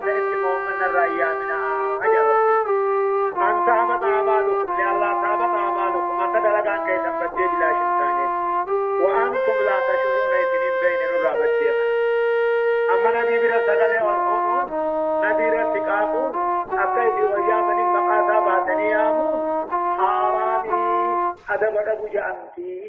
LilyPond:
\new Staff \with { instrumentName = "trombone" } { \time 4/4 \tempo 4 = 90 g'2. a'4 | g'4 f'4 g'4 f'4~ | f'2 e'4 f'4~ | f'4 g'4 c''2~ |
c''4 ais'2.~ | ais'4 f'4 dis'2~ | dis'8 f'8 fis'4 f'2 | dis'4. f'8 fis'4 f'4 | }